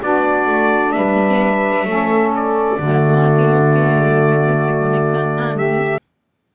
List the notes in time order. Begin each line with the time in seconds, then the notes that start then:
0.00 B3 D4 F#4 D5
0.46 A3
0.92 G3 B4 E5
1.85 A3 C#4 A4
2.35 D5
2.78 D3 A3 F#4
5.53 G4 E5